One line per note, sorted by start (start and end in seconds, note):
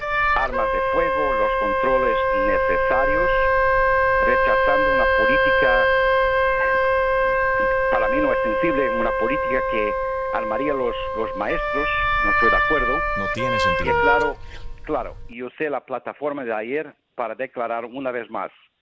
0.00 0.48 D5
0.51 11.46 C5
11.48 13.37 D5
13.37 13.85 C5
13.85 14.33 A#4